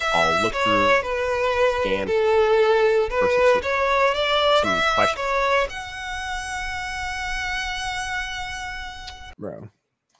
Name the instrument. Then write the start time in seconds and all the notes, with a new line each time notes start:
violin
0.00 E5
0.52 C#5
1.02 B4
2.06 A4
3.10 B4
3.62 C#5
4.14 D5
4.64 E5
5.16 C#5
5.69 F#5